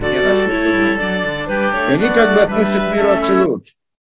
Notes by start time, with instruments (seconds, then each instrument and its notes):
0.00 cello D3, viola F#4, oboe A4, clarinet D5
0.23 cello G3
0.48 cello A3, viola E4, clarinet C#5
0.72 cello G3
0.98 cello F#3, viola D4, clarinet D5
1.24 cello D3
1.47 cello G3, oboe G4, clarinet B4
1.72 cello A3, clarinet C#5
1.98 cello B3, oboe F#4, clarinet D5
2.21 cello A3
2.47 cello G3, oboe B4, clarinet E5
2.96 cello A3, viola C#4, oboe A4
3.20 oboe E4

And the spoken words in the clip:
вне нашего сознания. И они как бы относятся к миру Ацелут.